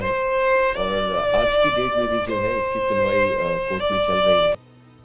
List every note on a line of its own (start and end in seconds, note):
0.00 0.75 C5
0.75 2.27 D5
2.28 3.79 C5
3.79 4.55 D5